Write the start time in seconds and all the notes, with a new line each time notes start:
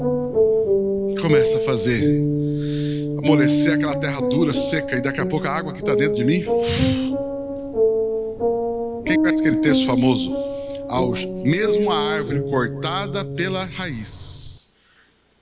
0.00 B3
0.33 A3
0.65 G3
1.28 A3
1.98 D3
3.22 D4
3.86 C#4
4.18 B3
4.53 C#4
5.18 F#3
5.81 G#3
6.46 A#3
6.78 C4
7.10 C#4
7.73 A3
8.40 A#3
9.06 D#4
9.67 C4
10.29 C#4
10.96 F#3
11.60 G#3
12.28 C#3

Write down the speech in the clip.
começa a fazer amolecer aquela terra dura, seca, e daqui a pouco a água que está dentro de mim. Quem conhece aquele texto famoso? Aos, mesmo a árvore cortada pela raiz.